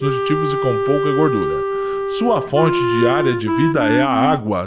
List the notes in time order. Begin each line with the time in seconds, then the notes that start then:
0.01 G4
2.53 F4
3.43 E4
3.75 D4
4.06 C4